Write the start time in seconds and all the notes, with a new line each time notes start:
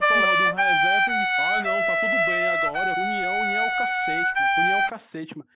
0.00 D5
0.57 G5
1.09 F#5
1.64 E5
2.73 F#5
4.35 G5